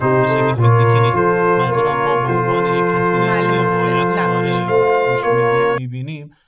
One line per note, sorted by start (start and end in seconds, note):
0.00 0.55 C3
0.00 0.57 D#4
0.00 0.27 G4
0.00 0.57 C5
0.27 0.55 A4
0.55 1.12 A#2
0.55 5.78 F4
0.55 1.14 A#4
0.55 1.15 C#5
1.12 1.69 F3
1.12 1.66 A4
1.12 1.72 C5
1.66 2.26 A#3
1.66 2.23 A#4
1.66 2.27 C#5
2.27 4.67 F3
2.27 4.67 A4
2.27 4.67 C5
4.67 5.23 A3
4.67 5.22 C5
4.67 5.23 F5
5.22 5.78 A#3
5.22 5.78 A#4
5.22 5.78 C#5